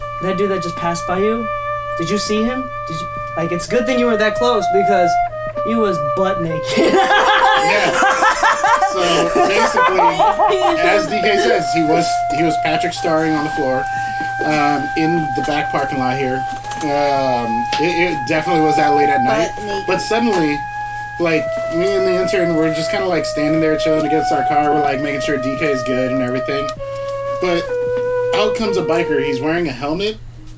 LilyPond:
\new Staff \with { instrumentName = "flute" } { \time 4/4 \tempo 4 = 65 d''1 | dis''4 f''8. dis''16 d''4 c''4~ | c''4 d''2 dis''4 | f''2 g''2~ |
g''2 gis''2 | g''4 gis''2 e''4~ | e''4 dis''4 fis''4 dis''4~ | dis''4 cis''4 b'4 ais'4 | }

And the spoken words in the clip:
that dude that just passed by you, did you see him? Did you like? It's a good thing you were that close because he was butt naked. Yes. so basically, as DK says, he was he was Patrick starring on the floor um, in the back parking lot here. Um, it, it definitely was that late at night, naked. but suddenly. Like me and the intern, we're just kind of like standing there chilling against our car. We're like making sure DK is good and everything. But out comes a biker. He's wearing a helmet,